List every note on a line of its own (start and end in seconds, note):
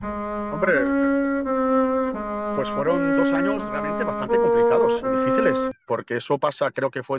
0.02 0.72 G#3
0.72 1.44 C#4
1.44 2.13 C4
2.13 2.84 G#3
2.84 3.56 C#4
3.57 4.27 G#3
4.27 4.98 A#3
5.02 5.71 C4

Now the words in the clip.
Hombre, pues fueron dos años realmente bastante complicados y difíciles, porque eso pasa, creo que fue